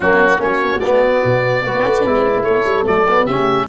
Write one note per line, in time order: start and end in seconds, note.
0.00 0.38 F#3
0.00 0.38 A#3
0.00 0.40 C#4
0.00 0.41 F#4
0.38 0.78 A#3
0.38 0.79 C#4
0.38 1.64 F#4
0.38 0.79 C#5
0.79 1.23 B3
0.79 1.65 B3
0.79 2.42 D5
1.24 1.63 B2
1.63 1.83 B3
1.63 2.05 F#4
1.63 2.44 B4
1.84 2.05 A3
2.05 2.42 G#3
2.05 2.84 E4
2.42 2.63 A3
2.42 3.25 A4
2.42 2.84 C#5
2.65 2.86 G3
2.84 3.25 F#3
2.84 3.05 A3
2.84 3.26 D5
3.09 3.28 B3
3.25 3.66 C#3
3.25 3.66 C#4
3.25 3.66 G4
3.25 3.66 E5